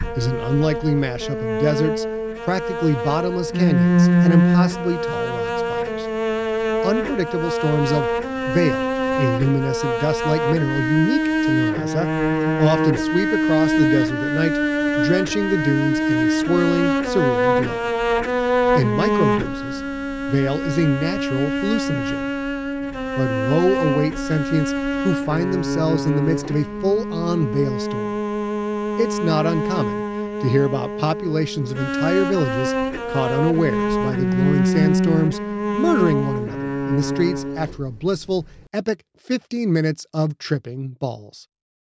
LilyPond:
\new Staff \with { instrumentName = "cello" } { \time 4/4 \tempo 4 = 51 ais4 a4 ais4 f4 | ais4 a4 ais4 c'4 | ais4 dis'4 dis4 dis'4 | d'4 dis'4 cis'8 b8 ais8 b8 |
gis8 cis'2. c'8~ | c'8 cis'4 cis4 gis4.~ | gis2. cis'8 c'8 | ais8 gis8 fis4 gis4 cis4 | }